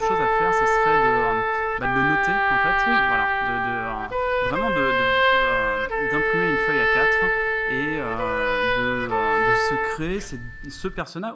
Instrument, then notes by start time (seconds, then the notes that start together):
oboe
0.00 A4
1.81 G4
4.10 B4
4.54 C5
5.89 A4
8.18 B4
9.10 A4